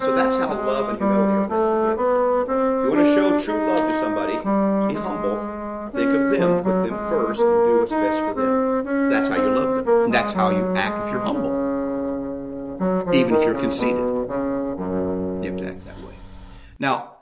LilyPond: \new Staff \with { instrumentName = "bassoon" } { \time 4/4 \tempo 4 = 122 c'4 gis4 g4 a4 | b4 c'4 d'4 dis'4~ | dis'4 g4 gis2 | cis'4 f8 fis8 gis4 ais4 |
dis'4 c'4 cis'4 c'4 | ais8 gis8 fis4 gis4 cis4~ | cis2 fis8 f8 dis8 cis8 | b,4 cis4 fis,2 | }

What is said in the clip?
so that's how love and humility are linked together. If you want to show true love to somebody, be humble, think of them, put them first, and do what's best for them. That's how you love them. And that's how you act if you're humble. Even if you're conceited. You have to act that way. Now,